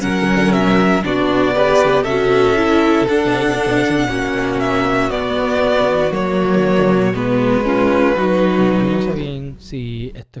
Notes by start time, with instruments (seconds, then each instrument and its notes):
0.00 cello F#3, viola C#4, violin A#4 F#5
0.52 violin E5
1.03 cello B3, viola D4, violin F#4 D5
1.54 viola G4, violin B4
2.02 cello C#4, viola F#4, violin A4 E5
2.56 viola E4
3.08 cello D4, viola D4, violin F#5
4.08 cello A#3, viola C#4, violin F#4
4.59 violin E5
5.09 cello B3, viola B3, violin D5
6.11 cello F#3, viola A#3, violin C#5
7.13 cello G#3, viola B3, violin B4
7.63 viola C#4, violin F4
8.16 cello F#3, viola D#4, violin F#4